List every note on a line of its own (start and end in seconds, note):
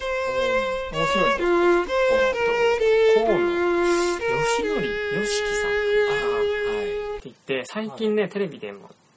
0.00 0.92 C5
0.93 1.39 C#5
1.39 1.85 F4
1.88 2.33 C5
2.33 2.79 A#4
2.79 3.25 A4
3.27 4.19 F4
4.19 4.62 A#4
4.62 7.18 G#4